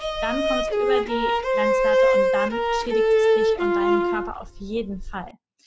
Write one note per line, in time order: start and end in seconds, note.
0.00 0.70 D#5
0.70 1.06 G#4
1.07 1.43 A#4
1.43 2.49 C5
2.49 2.85 A#4
2.90 3.58 A4
3.58 4.29 F4